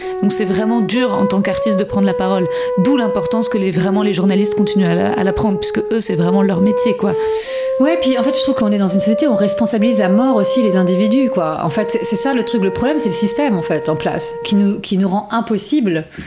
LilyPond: \new Staff \with { instrumentName = "horn" } { \time 4/4 \tempo 4 = 129 fis'2 b'4 cis''4 | b'1 | fis'4 gis'2.~ | gis'4 a'4 b'4 a'4 |
c''2. d''4~ | d''4 c''2.~ | c''4 ais'2.~ | ais'1 | }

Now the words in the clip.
Donc c'est vraiment dur en tant qu'artiste de prendre la parole. D'où l'importance que les, vraiment les journalistes continuent à la, à la prendre, puisque eux c'est vraiment leur métier, quoi. Ouais, puis en fait, je trouve qu'on est dans une société où on responsabilise à mort aussi les individus, quoi. En fait, c'est ça le truc. Le problème, c'est le système, en fait, en place, qui nous, qui nous rend impossible